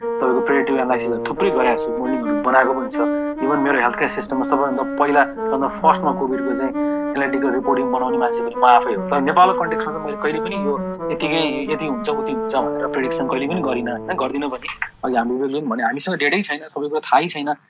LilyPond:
\new Staff \with { instrumentName = "bassoon" } { \time 4/4 \tempo 4 = 134 ais2 ais,4 dis4~ | dis8 dis'8 d'8 c'4 d'4 dis'8~ | dis'8 gis4 cis'2~ cis'8 | a8 gis8 fis4 cis'4 d'4 |
cis'4 b4 ais4 b4 | fis4 b8 a8 gis4 a8 g8 | fis8 e8 d4 gis4 a4 | d4 e4 a,2 | }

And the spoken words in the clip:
तपाईँको प्रेडिटिभ एनालाइसिसहरू थुप्रै गराएको छु। मोडलिङहरू बनाएको पनि छ। इभन मेरो हेल्थ केयर सिस्टममा सबैभन्दा पहिला सबभन्दा फर्स्टमा कोभिडको चाहिँ एनालिटिकल रिपोर्टिङ बनाउने मान्छे पनि म आफै हो। तर नेपालको कन्टेक्समा चाहिँ मैले कहिले पनि यो यतिकै यति हुन्छ उति हुन्छ भनेर प्रिडिक्सन कहिले पनि गरिनँ होइन? गर्दिनँ पनि। अघि पनि भने हामीसँग डेटै छैन सबै कुरा थाहै छैन।